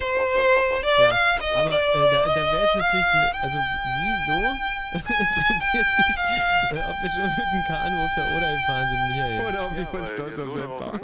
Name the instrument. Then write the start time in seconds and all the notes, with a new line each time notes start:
violin
0.00 C5
0.83 D5
1.11 F5
1.40 D#5
1.70 D5
2.25 D#5
2.80 F5
3.33 G5
5.05 G#5
5.60 G5
6.16 F5
6.75 G5